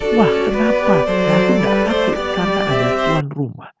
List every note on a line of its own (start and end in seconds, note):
0.00 0.24 D4
0.00 0.79 F#4
0.00 0.52 A4
0.00 2.68 D5
0.24 0.51 C#4
0.52 1.07 B3
0.52 1.05 B4
0.79 1.05 G4
1.05 1.60 F#3
1.05 2.13 A4
1.05 1.59 C5
1.60 1.86 G3
1.60 1.88 B4
1.86 2.13 A3
1.86 2.15 C5
2.13 2.39 B3
2.13 3.20 G4
2.13 2.96 D5
2.39 2.66 G3
2.68 3.21 C4
2.68 3.21 E5
2.96 3.21 C5